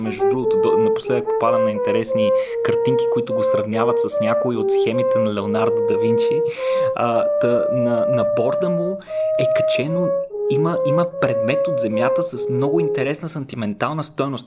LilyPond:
\new Staff \with { instrumentName = "horn" } { \time 4/4 \tempo 4 = 146 fis'8 g'8 a'4. gis'8 a'8 c''8~ | c''16 b'8. c''4 ais'2 | c''4 ais'4 d''4 g'4 | c''4 ais'2. |
c''4 d''2.~ | d''2 dis''2 | cis''4 gis'4 c''4 cis''4~ | cis''4 c''4 gis'2 | }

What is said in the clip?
между другото, напоследък попадам на интересни картинки, които го сравняват с някои от схемите на Леонардо да Винчи. А, та, на, на борда му е качено има, има предмет от земята с много интересна сантиментална стоеност.